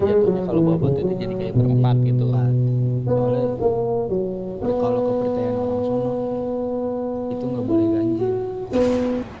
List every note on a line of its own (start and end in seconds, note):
0.00 0.25 G#3
0.25 0.50 F#3
0.52 0.77 E3
0.81 1.01 C#3
1.01 1.52 F#3
1.54 3.06 B2
3.06 3.58 B3
3.60 4.09 A#3
4.09 4.60 F#3
4.61 7.68 B3
7.68 8.19 E4
8.19 8.70 F#4
8.72 9.23 B3